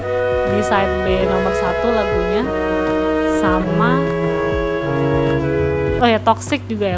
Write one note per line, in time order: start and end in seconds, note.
0.00 1.20 B3
0.00 1.21 F#4
0.00 2.42 B4
0.00 1.22 D#5
1.21 2.41 G#3
1.21 2.41 G#4
1.21 2.43 E5
2.41 3.62 F#3
2.41 3.60 D#4
2.41 3.62 A#4
2.41 3.63 D#5
3.62 4.24 E3
3.62 6.01 E4
3.62 4.84 G#4
3.62 5.41 C#5
4.24 4.83 D#3
4.83 6.01 C#3
4.83 5.41 A#4
5.41 6.01 G#4
5.41 6.01 B4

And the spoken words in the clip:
di side B nomor satu lagunya sama oh ya toxic juga ya.